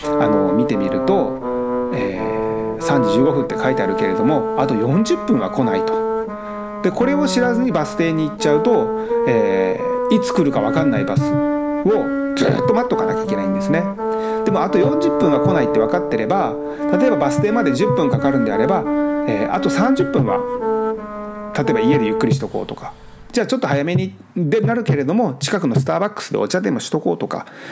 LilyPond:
\new Staff \with { instrumentName = "bassoon" } { \time 4/4 \tempo 4 = 86 d4 c4 b,4 a,4 | e4 a2 gis4 | a4 gis4 fis4 gis4 | a4 ais4 b4 cis'4 |
d'4 cis'4 b8 a8 g4 | a4 d2. | d'4 cis'8 b8 cis'8 a8 d'4 | cis'4 b8 a8 gis4 a4 | }